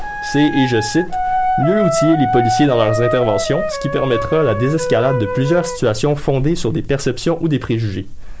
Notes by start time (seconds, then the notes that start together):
0.00 G#5
1.09 F#5
1.62 E5
2.12 F#5
2.67 D#5
3.20 E5
3.45 D#5
3.71 C#5
4.76 B4